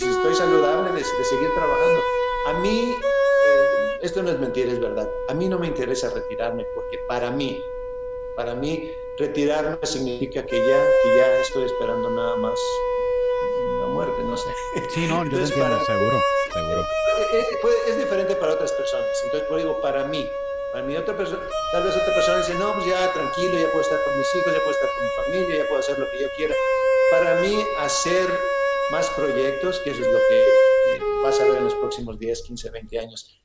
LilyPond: \new Staff \with { instrumentName = "violin" } { \time 4/4 \tempo 4 = 60 fis'4 b'2 cis''4 | b'1~ | b'2~ b'8 c''4 b'8~ | b'2.~ b'8 cis''8~ |
cis''8 dis''4 cis''2~ cis''8~ | cis''4. dis''4 cis''4.~ | cis''2~ cis''8 c''4 cis''8~ | cis''2 c''4 gis'4 | }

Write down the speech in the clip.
estoy saludable, de, seguir trabajando. A mí, eh, esto no es mentira, es verdad. A mí no me interesa retirarme porque para mí, para mí, retirarme significa que ya, que ya estoy esperando nada más la muerte, no sé. Sí, no, yo entiendo, seguro, seguro. Eh, eh, es, diferente para otras personas. Entonces, por digo, para mí, para mí otra persona, tal vez otra persona dice, no, pues ya tranquilo, ya puedo estar con mis hijos, ya puedo estar con mi familia, ya puedo hacer lo que yo quiera. Para mí, hacer más proyectos, que eso es lo que eh, vas a ver en los próximos 10, 15, 20 años,